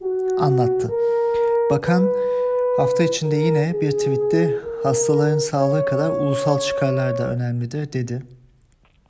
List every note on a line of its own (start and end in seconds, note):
0.00 0.88 F#4
0.88 1.80 A#4
1.82 3.21 B4
3.21 3.68 A#4
3.70 4.62 G#4
4.62 5.53 A#4
5.53 7.38 C#5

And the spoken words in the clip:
anlattı. Bakan hafta içinde yine bir tweette hastaların sağlığı kadar ulusal çıkarlar da önemlidir dedi.